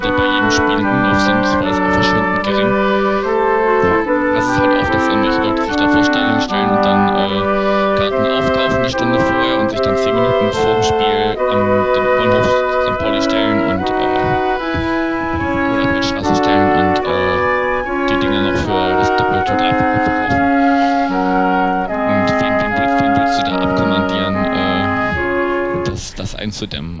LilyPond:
<<
  \new Staff \with { instrumentName = "flute" } { \time 4/4 \tempo 4 = 74 b'4. c''8 d''2 | c''4 b'4 a'2 | g'4 d''4 e''4 c''4 | e''4 fis''4 dis''2 |
e''4 fis''4 gis''2 | fis''4 gis''2 fis''4~ | fis''4 f''4 fis''4 dis''4 | f''4 dis''2 cis''4 | }
  \new Staff \with { instrumentName = "oboe" } { \time 4/4 fis'4 g'4 a'4 b'4 | a'4. g'4 fis'16 e'16 fis'4 | d'4 b'4 c''4 g'4 | c''2 b'2~ |
b'8 ais'8 b'2 cis''4 | a'4 d''4 cis''8 b'8 ais'4 | gis'2 ais'4 gis'4~ | gis'4 ais'4 gis'2 | }
  \new Staff \with { instrumentName = "clarinet" } { \time 4/4 d'2. g'4~ | g'8 fis'16 e'16 d'4 e'4 d'8 c'8 | b4 g'2 e'4 | g'4 a'4 fis'2 |
e'4 fis'4 e'2 | fis'2 f'4 fis'4 | dis'4 cis'2 c'4 | cis'2 c'4 f'4 | }
  \new Staff \with { instrumentName = "bassoon" } { \time 4/4 b8 a8 g4 fis4 g4 | a4 b4 c'4 d'4 | g2 c'4 c4 | c'8 b8 a4 b2 |
cis'4 dis'4 e'4 cis'4 | d'4 b4 cis'4 dis'4 | c'4 cis'4 fis4 gis4 | cis4 fis4 gis4 cis4 | }
>>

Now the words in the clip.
da bei jedem Spiel im Umlauf sind, war das auch verschwindend gering. Ja. Also es ist halt oft, dass irgendwelche Leute sich da vor das Stadion stellen und dann äh, Karten aufkaufen eine Stunde vorher und sich dann zehn Minuten vor dem Spiel an den U-Bahnhof St. Pauli stellen und äh, oder Feldstraße stellen und äh, die Dinger noch für das Doppelte oder Dreifache verkaufen. Und wen, wen, willst, wen willst du da abkommandieren, äh, das, das einzudämmen?